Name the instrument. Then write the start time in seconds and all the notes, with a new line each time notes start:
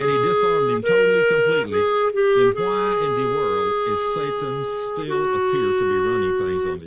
clarinet
0.00 G#4
0.82 A#4
1.69 G#4
2.12 G4
2.53 G#4
5.07 F#4